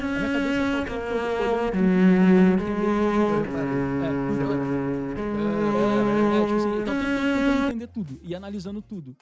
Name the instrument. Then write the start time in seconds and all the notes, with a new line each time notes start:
cello
0.00 C#4
0.87 A#3
1.72 F#3
2.58 G#3
3.46 C#3
5.15 G#3
6.86 C#4